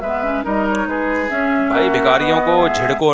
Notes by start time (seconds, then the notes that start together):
0.00 G#3 B3 B4 E5
0.23 C#4
0.43 G3 D#4 A#4 D#5
0.69 C#5
0.86 G#3 G#4 B4
1.28 C#4 E5
1.71 A#3 F#4
2.16 B3 D#5
2.56 G#3 G#4 E5